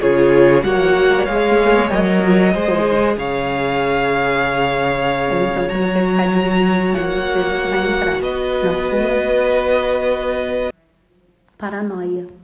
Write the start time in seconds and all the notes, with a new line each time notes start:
0.00 C#3 F4 G#4 C#5
0.61 A#3 F#4 C#5 F#5
1.25 G#3 G#4 F5
1.90 F#3 A#4 D#5
2.52 G#3 G#4 C5
3.16 C#3 C#5 F5
5.68 F#3 F#4 A#5
6.95 A#3 F#5
8.20 B3 B4 D#5